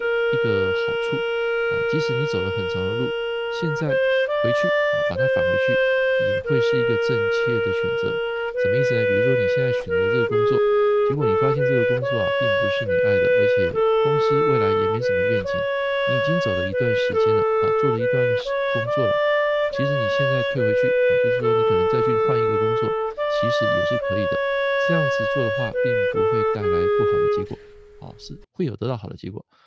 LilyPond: \new Staff \with { instrumentName = "clarinet" } { \time 4/4 \tempo 4 = 70 ais'1~ | ais'8 c''8 d''4 c''4. ais'8~ | ais'2 b'4. ais'8 | gis'4 a'8 b'8 cis''4 b'4 |
a'4. b'8 cis''4. b'8 | a'4 b'8 cis''8 d''4 cis''4 | b'4 a'2 d''4 | cis''2 b'8 a'8 gis'4 | }